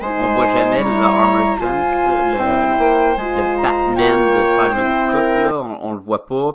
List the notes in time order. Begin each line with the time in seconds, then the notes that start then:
0.00 G#3 D#4 C5 G#5
0.77 G3 E4 C#5 A#5
1.58 F4 C5 G#5
2.37 C4 E4 G5
2.78 A#3
3.16 G#3 F4 G#5
3.56 A#5
3.95 A#3 C#5 G5
4.73 C4 E4 C5
5.13 A#4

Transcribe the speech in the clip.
on voit jamais le Armor Sync, le, le le Batman de Simon Cook là, on, on le voit pas.